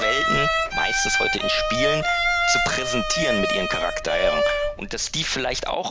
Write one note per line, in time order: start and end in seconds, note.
0.00 0.67 E5
0.70 1.38 G5
1.40 2.02 D#5
2.02 2.68 F5
2.68 4.03 D#5
4.07 4.74 D5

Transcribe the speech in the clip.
Welten, meistens heute in Spielen, zu präsentieren mit ihren Charakteren und dass die vielleicht auch